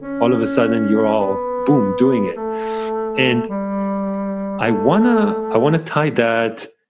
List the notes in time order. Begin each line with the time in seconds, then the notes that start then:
0.00 C#4
1.17 B3
2.35 A3
3.48 G3
4.63 A3